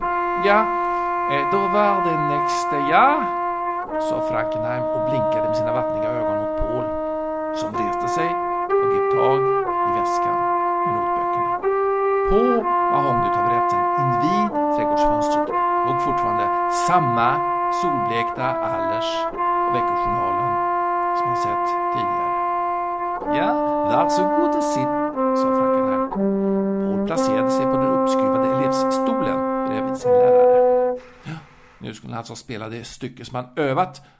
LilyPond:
\new Staff \with { instrumentName = "trombone" } { \time 4/4 \tempo 4 = 62 f'1 | dis'1 | f'4 g'4 f'2 | g'4 f'2 d'4 |
f'2. e'4 | f'1 | d'2 c'4 g4 | c'2. b4 | }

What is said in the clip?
Ja, eh, då var det nästa, ja, sa Frankenheim och blinkade med sina vattniga ögon åt Paul, som reste sig och grep tag i väskan med notböckerna. På mahognytaburetten invid trädgårdsfönstret låg fortfarande samma solblekta Allers och veckojournalen som han sett tidigare. Ja, varsågod och sitt, sa Frankenheim. Paul placerade sig på den uppskruvade elevstolen bredvid sin lärare. Nu skulle han alltså spela det stycke som han övat